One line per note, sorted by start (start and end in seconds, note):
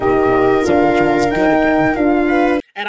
0.00 0.63 D#4
0.00 0.64 G4
0.00 2.28 A#4
0.00 0.65 D#5
0.64 1.31 D4
0.64 1.29 F4
0.64 1.30 F5
1.30 1.95 D#4
1.30 1.96 D#4
1.30 1.95 G5
1.95 2.60 D4
1.95 2.60 F4
1.95 2.60 F5
2.28 2.60 B4